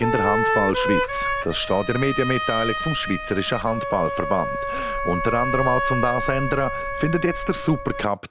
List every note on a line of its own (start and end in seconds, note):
0.00 0.73 A4
0.73 1.07 B4
1.07 1.44 C#5
1.49 3.65 D#5
3.65 8.04 C#5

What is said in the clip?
in der Handball-Schweiz. Das steht in der Medienmitteilung vom Schweizerischen Handballverband. Unter anderem auch zum das ändern, findet jetzt der Supercup